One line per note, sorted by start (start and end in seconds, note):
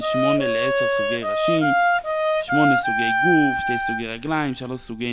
0.00 0.38 D#5
0.38 1.19 C#5
1.21 1.60 D#5
1.60 2.00 F5
2.03 2.44 D#5
2.47 2.82 F5
2.82 4.04 G5